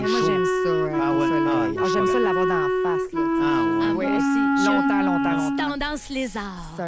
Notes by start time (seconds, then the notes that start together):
0.00 F#4
0.89 E4
1.74 F#4
3.12 E4
3.99 C#4